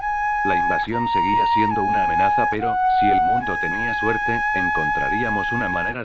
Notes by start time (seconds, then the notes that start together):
0.00 G#5
0.91 A#5
1.70 G#5
2.59 F#5
3.40 G#5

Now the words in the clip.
La invasión seguía siendo una amenaza, pero, si el mundo tenía suerte, encontraríamos una manera